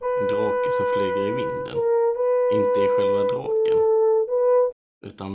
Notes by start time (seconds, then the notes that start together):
0.01 B4
1.73 A#4
2.15 B4
3.44 A4
4.27 B4